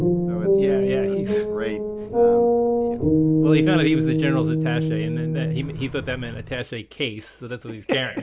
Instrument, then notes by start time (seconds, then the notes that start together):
tuba
0.00 F3
0.42 G3
1.26 G#3
2.12 A#3
3.02 D#3